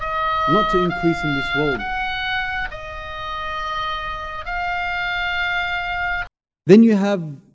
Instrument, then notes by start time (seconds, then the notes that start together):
oboe
0.00 D#5
0.88 F5
1.78 F#5
2.70 D#5
4.45 F5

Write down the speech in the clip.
not to increase in this world. Then you have